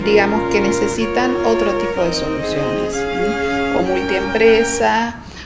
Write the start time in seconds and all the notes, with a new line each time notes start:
0.00 A#2 C#4 F4 A#4
0.95 A#3 F4 A#4 C#5
1.94 C4 D#4 D#5
2.41 G#4
2.90 C#4 F5
3.84 A#3 A#4 G5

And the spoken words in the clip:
digamos que necesitan otro tipo de soluciones, o multiempresa,